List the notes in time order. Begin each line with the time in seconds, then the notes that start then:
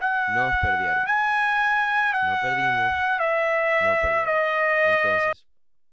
0.00 F#5
1.06 G#5
2.13 F#5
3.19 E5
4.25 D#5